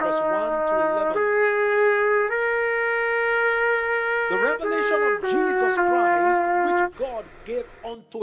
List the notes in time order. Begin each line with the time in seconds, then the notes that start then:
0.00 D#4
1.15 G#4
2.29 A#4
4.63 G#4
5.22 F#4
5.76 F4